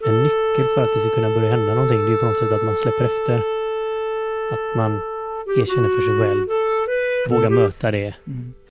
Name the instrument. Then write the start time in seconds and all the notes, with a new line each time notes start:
clarinet
0.00 A4
5.46 G4
5.66 F#4
6.46 A4
6.87 B4
7.30 A4
7.49 G4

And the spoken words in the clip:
en nyckel för att det ska kunna börja hända någonting, det är ju på något sätt att man släpper efter. Att man erkänner för sig själv, vågar mm. möta det mm